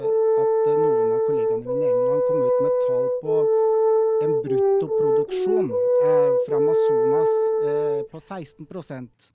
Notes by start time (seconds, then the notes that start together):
0.00 A4
1.65 B4
3.24 A4
4.45 G4
4.87 A4
5.28 F#4
5.69 B4
6.48 A4